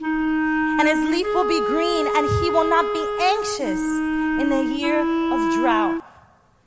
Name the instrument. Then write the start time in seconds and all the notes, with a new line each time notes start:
clarinet
0.00 D#4
1.20 G#4
3.60 D#4
4.80 E4